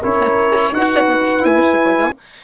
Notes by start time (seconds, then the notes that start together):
0.00 C#4 E4 A#4 C#5
0.72 D#4 F#4 B4 F#5
1.40 E4 G#5